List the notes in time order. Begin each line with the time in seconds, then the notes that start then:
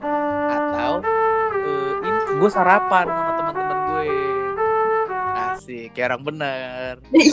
0.01 D4
1.02 A4
1.51 G4
2.02 A4
2.27 G4
2.53 F#4
3.06 E4
3.55 F#4
4.07 G4
4.56 A4
5.08 F#4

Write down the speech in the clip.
Atau eh ini gue sarapan sama teman-teman gue. Asik kayak orang bener.